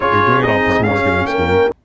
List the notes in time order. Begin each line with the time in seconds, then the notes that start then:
0.00 C#4 F4 G#4 C#5
0.42 C4 D#4 D#5
0.83 C#4 F5
1.26 A#3 A#4 G5